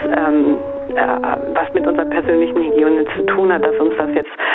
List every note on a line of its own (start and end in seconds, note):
0.00 0.43 D4
0.46 0.89 C#4
0.89 1.32 B3
1.32 1.76 C#4
1.78 2.22 D4
2.23 2.65 B3
2.65 3.09 A3
3.15 3.56 G3
3.56 4.00 A3
4.00 4.22 D4